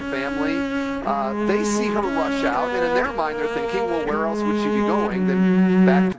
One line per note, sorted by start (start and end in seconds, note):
0.00 1.02 C#4
1.05 2.03 G#3
2.03 2.53 C#4
2.53 3.04 B3
3.06 4.07 A#3
4.10 5.10 G#3
5.10 6.12 F#3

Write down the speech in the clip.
family. Uh, they see her rush out, and in their mind, they're thinking, well, where else would she be going than back to